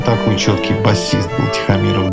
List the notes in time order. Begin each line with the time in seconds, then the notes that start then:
0.00 G3 G4 A#4 D5
0.23 F4
0.39 C4 E4 A4 C#5
0.61 G3
0.84 F3 F4 D5
1.05 D4 A4 B4
1.18 G#4
1.27 A3 A4 C#5 E5
1.46 G4
1.67 A#3 F4 D5